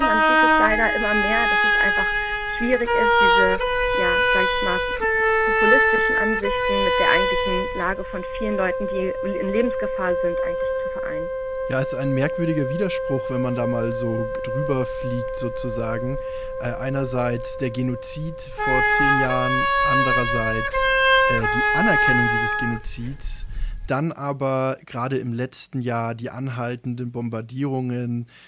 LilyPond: \new Staff \with { instrumentName = "oboe" } { \time 4/4 \tempo 4 = 84 dis'4 gis'2. | ais'4 b'2 a'4~ | a'4 b'2 c''4~ | c''1~ |
c''1~ | c''1~ | c''2 gis'4 cis''4~ | cis''4 c''4 gis'2 | }